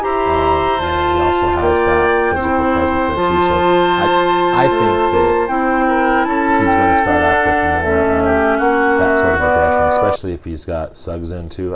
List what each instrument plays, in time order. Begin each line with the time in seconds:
0.00 bassoon E4, clarinet G4, oboe C5, flute A#5
0.80 clarinet F4, bassoon F4, flute A5
1.57 bassoon A#3, oboe D5, flute G5
2.34 bassoon C4, clarinet E4, oboe C5
3.14 bassoon F3, clarinet F4, flute A5
4.70 bassoon A3
5.11 bassoon A#3
5.47 bassoon C4, clarinet E4, flute G5
5.87 oboe A#4
6.24 bassoon C#4, oboe A4, flute A5
6.65 flute G5
7.04 bassoon D4, clarinet D4, flute F#5
7.82 bassoon A3, clarinet C#4, flute E5
8.24 oboe G4
8.57 bassoon A#3, oboe F#4, flute F#5
8.98 flute E5
9.38 bassoon B3, clarinet B3, flute D5